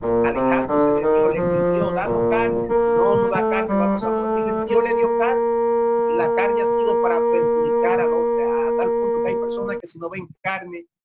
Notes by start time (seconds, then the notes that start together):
0.02 A#2
0.34 C3
0.67 D3
1.01 D#3
1.35 F3
2.04 A#2
2.68 A#3
3.32 A3
3.67 G3
4.00 A3
4.67 A#3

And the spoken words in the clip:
alejándose de Dios, le pidió, dando carne, si no nos da carne, vamos a morir. Dios le dio carne. Y la carne ha sido para perjudicar al hombre, a tal punto que hay personas que si no ven carne,